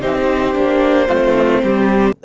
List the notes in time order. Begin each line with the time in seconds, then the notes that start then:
0.00 C4 D#4 G4 C5
0.53 A#3 D4
1.07 A3 C4 F4
1.63 G3 G4